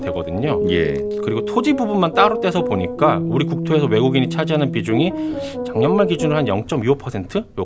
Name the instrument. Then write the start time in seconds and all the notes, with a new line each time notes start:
tuba
0.00 C#4
0.43 G#3
1.69 C#4
2.13 A#3
2.57 B3
2.97 E3
4.87 E4
5.09 D#4
5.32 C#4
5.53 B3
5.74 A3
6.18 B3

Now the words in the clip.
되거든요. 예. 그리고 토지 부분만 따로 떼서 보니까 우리 국토에서 외국인이 차지하는 비중이 작년 말 기준으로 한 0.25%? 요